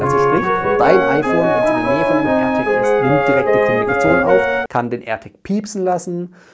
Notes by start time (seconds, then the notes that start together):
0.00 C#3 F4 G#4 C#5
0.39 F#3 F#4
0.45 A#4
0.61 G#3 B4
0.81 A#3 C#4 C#5 F#5
1.22 C4 G#4 D#5 G#5
1.42 C#4 F#4
1.62 D#4 E4
1.73 D#4
1.83 C#4 E4 C#5
2.04 D#4
2.24 C4 D#4 D#5
2.64 G#3 G#4 C5
2.83 F#5
3.02 C#4 C#5 F5
3.42 G#3 C5 D#5
3.86 C#4 C#5 F5
4.07 C4
4.24 A#3 A#4 F#5